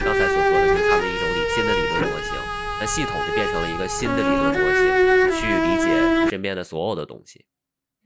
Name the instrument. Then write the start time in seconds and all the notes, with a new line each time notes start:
cello
0.00 G4
0.76 G#4
1.00 A#4
2.03 G#4
4.05 C#4
4.54 F#4
5.28 E4